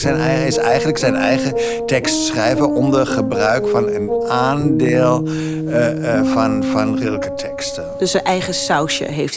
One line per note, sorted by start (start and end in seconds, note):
0.03 0.50 D#3
0.50 1.00 A#3
1.00 1.50 C4
1.50 2.01 A#3
2.03 2.54 D#4
2.54 3.05 D4
3.08 3.32 C4
3.32 3.56 A#3
3.56 4.07 G#3
4.07 4.58 A#3
4.60 6.12 D#3
6.12 7.10 C4
7.10 9.14 C#4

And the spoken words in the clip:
zijn, eigen- is eigenlijk zijn eigen tekst schrijven onder gebruik van een aandeel eh, eh, van, van Rilke-teksten. Dus zijn eigen sausje heeft